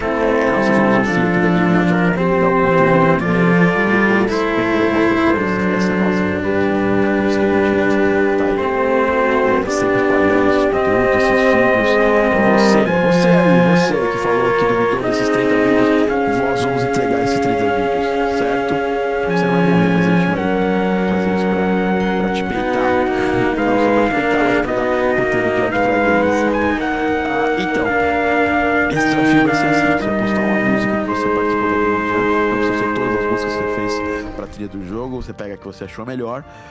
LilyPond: <<
  \new Staff \with { instrumentName = "trumpet" } { \time 4/4 \tempo 4 = 56 a'4.~ a'16 ais'16 c''4 d''4 | c''2 b'2 | c''4 d''4 dis''2 | gis''4 cis''4 dis''4 f''4~ |
f''2 gis''4 fis''4~ | fis''2 f''4 dis''4 | f''8 fis''16 gis''16 fis''4 f''4 g''8 f''8 | dis''4 c''2. | }
  \new Staff \with { instrumentName = "horn" } { \time 4/4 e'4 f'4 g'4 a'4~ | a'2 g'2~ | g'8 fis'8 g'2 gis'8 ais'8 | c''4 ais'4 gis'2~ |
gis'2. ais'4~ | ais'4 fis'4 b'8 ais'16 gis'16 fis'4 | b'4 ais'2.~ | ais'4 gis'2. | }
  \new Staff \with { instrumentName = "cello" } { \time 4/4 c'4 d'4 c'4 f'4 | e'4 d'2. | c'4 d'4 c'2 | f'2 dis'4 cis'4~ |
cis'1~ | cis'4 dis'4. d'8 dis'4~ | dis'2 d'4 dis'8 d'8 | dis'1 | }
  \new Staff \with { instrumentName = "cello" } { \time 4/4 a8 g8 f4. e8 f8 g8 | a4 fis4 g2 | a4 b4 c'4 gis8 g8 | f4 ais4 c'4 cis'4~ |
cis'2 f4 fis4~ | fis4 b8 ais8 gis8 ais8 b8 ais8 | gis4 ais2 dis4 | g4 gis2. | }
>>